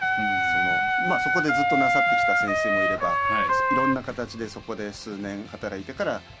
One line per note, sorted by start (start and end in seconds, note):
0.00 1.47 F#5
1.47 2.47 F5
2.47 2.97 D#5
3.00 3.48 C#5
3.48 3.98 C5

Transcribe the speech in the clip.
うん。そのまあそこでずっとなさってきた先生もいれば、はい。いろんな形でそこで数年働いてから